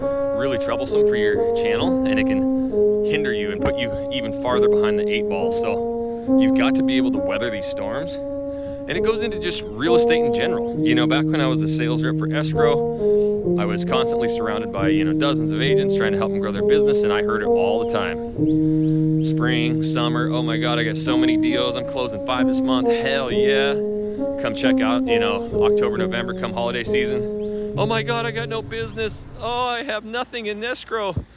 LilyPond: \new Staff \with { instrumentName = "tuba" } { \time 4/4 \tempo 4 = 67 cis'4 gis8 ais8 c'4 gis4 | cis'4 gis4 ais4 c'4 | cis'2 gis4 ais4 | dis2 ais8 gis8 f8 ais8~ |
ais8 dis4 g4 gis4 ais8~ | ais8 dis2. dis'8 | cis'4 c'8 ais8 gis4 cis'8 c'8 | ais8 gis8 fis4 gis4 cis4 | }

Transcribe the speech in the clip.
really troublesome for your channel and it can hinder you and put you even farther behind the eight ball. So you've got to be able to weather these storms. And it goes into just real estate in general. You know back when i was a sales rep for escrow i was constantly surrounded by you know dozens of agents trying to help them grow their business and i heard it all the time. Spring summer oh my god i got so many deals. I'm closing five this month. Hell yeah. Come check out you know october november come holiday season. Oh my God, I got no business. Oh, I have nothing in escrow.